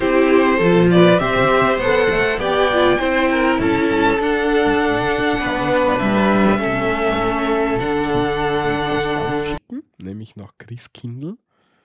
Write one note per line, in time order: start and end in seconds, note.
0.00 0.59 C4
0.00 0.60 E4
0.00 0.56 G4
0.00 0.89 C5
0.56 1.19 F3
0.56 0.86 A4
0.63 1.19 F4
0.90 1.21 B4
0.90 1.19 D5
1.19 1.78 C4
1.19 1.79 G4
1.19 2.39 C5
1.19 1.79 E5
1.78 2.08 B3
1.78 2.39 A4
1.78 2.39 F#5
2.09 2.37 A3
2.37 2.97 B3
2.37 2.69 G4
2.37 2.98 D5
2.37 3.60 G5
2.73 2.98 F4
2.98 3.58 C4
2.98 4.18 E4
2.98 3.29 C5
3.30 3.60 A#4
3.58 4.18 C#4
3.58 5.39 A4
3.58 4.20 A5
4.19 5.39 D4
4.19 6.58 D4
4.19 5.98 F#5
5.39 6.00 B3
5.39 6.59 B4
5.98 6.58 G3
5.98 7.78 E5
6.58 7.78 A3
6.58 7.78 C#4
6.58 9.58 A4
7.79 9.58 D3
7.79 9.58 D4
7.79 9.58 F#5